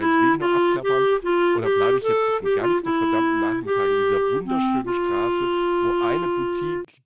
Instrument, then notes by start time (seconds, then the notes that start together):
clarinet
0.00 E4
0.38 F4
0.81 G4
1.22 F4
1.61 G4
2.01 A4
2.42 G4
2.60 F4
2.82 E4
3.64 G4
4.43 C4
4.84 F4